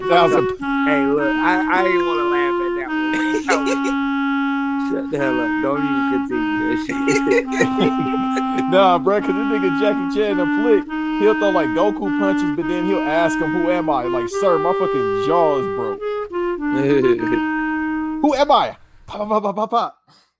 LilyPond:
\new Staff \with { instrumentName = "clarinet" } { \time 4/4 \tempo 4 = 105 fis'4 cis'4 dis'4 f'4~ | f'4 dis'4 cis'2~ | cis'4 dis'4 cis'4 dis'4 | cis'4 c'2. |
cis'2 d'4 dis'4~ | dis'4 d'4 dis'2~ | dis'8 f'8 g'2. | gis'8 f'8 d'8 dis'16 f'16 dis'2 | }